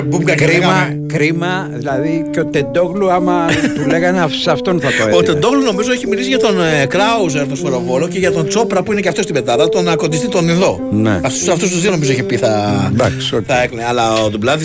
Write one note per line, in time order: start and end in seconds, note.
0.00 1.89 D3
1.90 2.53 D4
2.57 3.16 C#4
3.16 3.80 D4
3.81 4.43 C4
4.43 5.06 B3
5.08 5.71 A3
5.71 6.03 B3
6.04 6.32 G3
6.32 6.63 A3
6.66 6.95 B3
6.95 7.58 C4
7.58 8.21 F3
8.21 8.84 G3
8.85 9.49 G#3
9.52 10.09 A3
10.09 10.72 B3
10.77 11.40 C4
11.41 12.01 F3
12.01 12.64 G3
12.66 13.29 C3